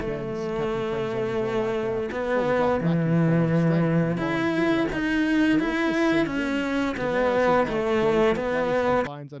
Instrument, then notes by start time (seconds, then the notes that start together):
cello
0.00 A3
2.11 B3
2.80 E3
4.17 E4
4.92 D#4
5.59 E4
6.26 C#4
6.96 B3
7.68 A3
8.35 B3